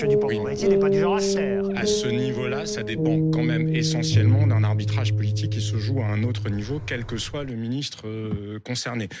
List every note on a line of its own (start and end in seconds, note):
0.00 0.59 G#3
0.61 1.79 G3
1.79 2.95 G#3
2.95 4.12 D#3
4.12 6.47 G#2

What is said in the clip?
Dupont-Moretti n'est pas du genre à se taire. À ce niveau-là, ça dépend quand même essentiellement d'un arbitrage politique qui se joue à un autre niveau, quel que soit le ministre euh, concerné.